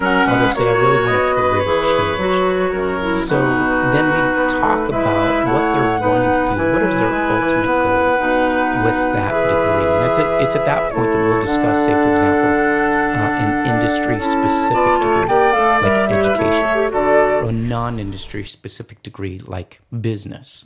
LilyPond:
<<
  \new Staff \with { instrumentName = "flute" } { \time 4/4 \tempo 4 = 110 fis''4 cis''4 dis''4 cis''4~ | cis''2 b'2~ | b'4 e''4 fis''2 | gis''2 fis''2~ |
fis''4 e''2. | cis''4 fis''2.~ | fis''2 a''2 | g''8 f''8 e''2 d''4 | }
  \new Staff \with { instrumentName = "oboe" } { \time 4/4 ais'8 b'8 cis''4. b'4.~ | b'4 ais'4 fis'2~ | fis'4 b'4 cis''4 b'4~ | b'1~ |
b'1 | a'1~ | a'2. d''8 cis''8 | d''4. cis''16 b'16 cis''4 a'4 | }
  \new Staff \with { instrumentName = "clarinet" } { \time 4/4 cis'4 fis'2 gis'4 | fis'4. e'8 dis'2~ | dis'4 e'2 dis'4 | e'2. dis'4~ |
dis'4 gis'2. | e'4 d'2.~ | d'2 e'4 f'4 | g'8 a'8 ais'8 g'8 e'8 a'16 g'16 fis'4 | }
  \new Staff \with { instrumentName = "bassoon" } { \time 4/4 fis8 gis8 ais4 b4 e4 | fis4 fis,4 b,2 | b8 a8 gis4 a4 b4 | e8 fis8 gis8 e8 b4 b,4~ |
b,4 e2. | a4 d2.~ | d4 d'4 cis'4 b8 a8 | ais8 a8 g4 a4 d4 | }
>>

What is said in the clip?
Others say, I really want a career change. Mm-hmm. So then we talk about what they're wanting to do. What is their ultimate goal with that degree? And it's, a, it's at that point that we'll discuss, say, for example, uh, an industry specific degree like education or a non industry specific degree like business.